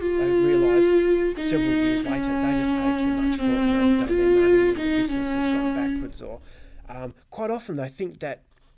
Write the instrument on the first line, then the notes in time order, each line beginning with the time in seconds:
viola
0.00 F4
1.36 D#4
2.04 C#4
3.38 C4
4.08 F4
4.76 D#4
5.08 C#4